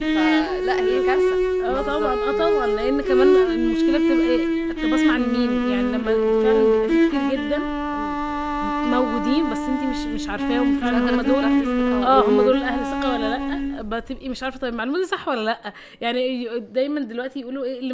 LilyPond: \new Staff \with { instrumentName = "viola" } { \time 4/4 \tempo 4 = 139 dis'4 fis'2. | gis'2. fis'4 | e'2. dis'4 | b2 a2 |
e'8 cis'8 d'2.~ | d'1 | cis'4 b4 cis'4 b4 | gis4 cis'2. | }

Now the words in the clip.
فلا هي كارثة. آه. طبعا آه طبعا. لأن كمان المشكلة بتبقى إيه طب اسمع لمين؟ يعني لما فعلا بيبقى في كتير جدا موجودين بس انت مش مش عارفاهم فعلا هم دول تاخدي الثقة. آه هم دول أهل ثقة ولا لأ؟ بتبقي مش عارفة طيب المعلومة دي صح ولا لأ؟ يعني دايما دلوقتي يقولوا إيه اللي